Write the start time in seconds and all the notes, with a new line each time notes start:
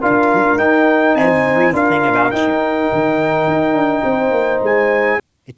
0.00 D4 F4 A#4 F5
0.57 D#4 G5
1.14 C4 C5 G#5
1.72 D4 F4 A#4 F5
2.31 D#4 G5
2.92 D#3
3.47 D#4
3.73 D4
4.03 C4 C5
4.31 A#3
4.62 G#3 G#5